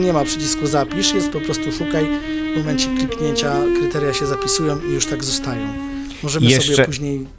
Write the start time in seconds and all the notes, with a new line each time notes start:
0.00 D#4
0.89 D4
1.33 D#4
1.78 D4
2.21 D#4
2.64 C4
3.08 A#3
3.51 F4
3.92 G4
4.81 F4
5.01 D#4
5.28 C#4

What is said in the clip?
nie ma przycisku zapisz, jest po prostu szukaj. W momencie kliknięcia kryteria się zapisują i już tak zostają. Możemy Jeszcze- sobie później